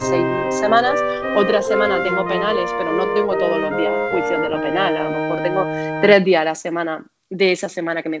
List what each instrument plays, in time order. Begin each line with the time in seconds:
0.00 tuba C3, trombone D#4, horn G4, trumpet C5
0.42 tuba C4
0.80 tuba B3, trombone G4, horn D5, trumpet D5
1.21 tuba C4, horn C5, trumpet D#5
1.46 tuba A#3
1.64 tuba A3, trombone C4, trumpet F5
1.86 tuba G3
2.04 tuba F3, trombone F4, horn A#4
2.25 horn A4, trumpet D#5
2.45 tuba A#3, horn A#4, trumpet D5
2.87 tuba G#3
3.29 tuba G3, trombone D#4, trumpet D#5
3.69 tuba G#3, horn C5, trumpet F5
4.10 tuba A#3, trombone D4, horn A#4
4.50 tuba D#3, trombone D#4, trumpet G5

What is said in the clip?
seis semanas, otra semana tengo penales, pero no tengo todos los días juicios de lo penal, a lo mejor tengo tres días a la semana de esa semana que me